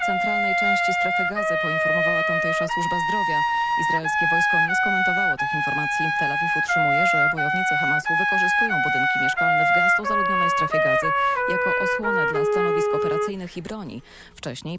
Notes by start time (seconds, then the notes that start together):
0.00 F5
1.35 D#5
2.68 A#5
4.03 G#5
4.68 F#5
5.37 G#5
6.68 F5
7.36 F#5
8.04 G#5
8.68 F#5
9.36 F5
10.03 C#5
10.71 D#5
11.02 C#5
11.35 B4
12.03 A#4
12.33 G#4